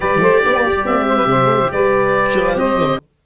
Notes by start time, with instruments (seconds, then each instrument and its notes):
0.00 tuba G3, trombone G4, saxophone B4, oboe D5
0.20 tuba A3, saxophone C5
0.42 tuba B3, saxophone D5
0.64 tuba G3
0.86 tuba C4, oboe E5
1.08 saxophone C5
1.16 saxophone B4
1.25 tuba C3, saxophone C5
1.71 tuba G3, saxophone B4, oboe D5
2.55 tuba C4, saxophone C5, oboe D#5